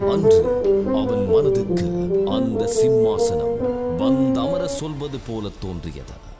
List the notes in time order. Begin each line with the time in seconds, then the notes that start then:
0.00 G3
0.22 A3
0.43 B3
0.62 G3
0.85 C4
1.05 B3
1.27 A3
1.42 G3
1.69 F3
2.09 G3
2.29 C4
2.53 A#3
2.73 A3
3.16 A#3
3.59 B3
3.99 C4
4.41 C#4